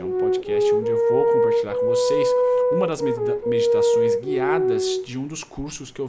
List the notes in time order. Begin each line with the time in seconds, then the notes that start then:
0.00 F#4
0.45 G#4
0.81 A#4
1.68 B4
2.98 A#4
3.17 G#4
3.42 A#4
4.23 F#4